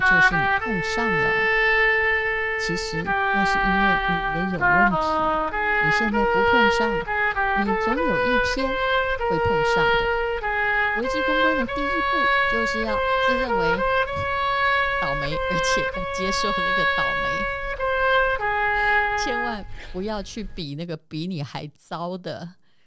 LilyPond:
\new Staff \with { instrumentName = "oboe" } { \time 4/4 \tempo 4 = 98 fis'8 g'8 a'2.~ | a'4 g'2~ g'8 f'8 | dis'4 gis'4 ais'4. gis'8 | g'8 a'8 b'4 c''4 ais'4~ |
ais'4 gis'4 c''4 cis''4~ | cis''4 c''4 ais'8 c''8 cis''4~ | cis''4 c''4 cis''2~ | cis''4 c''4 gis'2 | }